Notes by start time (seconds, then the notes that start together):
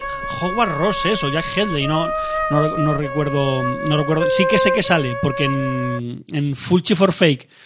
0.00 C#5
1.80 D#5
3.01 C#5
4.19 C5
4.82 C#5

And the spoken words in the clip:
Howard Ross, eso, Jack Hedley, no, no, no recuerdo, no recuerdo. Sí que sé que sale, porque en, en Fulci for Fake